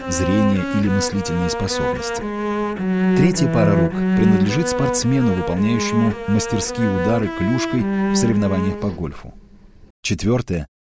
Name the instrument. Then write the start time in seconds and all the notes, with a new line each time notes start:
cello
0.00 C4
0.56 C#4
0.86 B3
1.12 A#3
1.68 B3
1.96 A#3
2.20 G#3
2.78 F#3
3.35 E3
3.91 F#3
4.47 B3
5.02 A#3
5.57 G#3
6.11 A#3
6.67 B3
7.23 E4
7.78 G3
8.33 G#3